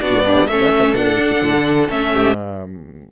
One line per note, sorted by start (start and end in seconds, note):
0.00 0.47 B3
0.00 0.24 D4
0.00 0.24 F#4
0.00 0.46 D5
0.24 0.48 D4
0.24 0.49 G4
0.46 0.94 A3
0.46 0.95 C#4
0.46 2.13 A4
0.46 0.94 E5
0.94 1.88 D4
0.94 1.41 D4
0.94 1.88 F#5
1.41 1.88 D3
1.88 2.34 A3
1.88 2.34 C#4
1.88 2.34 E5
2.13 2.34 G4